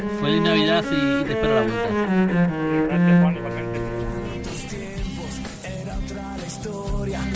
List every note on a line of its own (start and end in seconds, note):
0.00 0.83 G#3
0.83 1.25 C#4
1.27 1.69 A3
1.69 1.88 A#3
1.88 2.07 G#3
2.07 2.28 F#3
2.31 2.48 F3
2.48 2.90 D#3
2.90 3.32 F3
3.33 4.58 A#2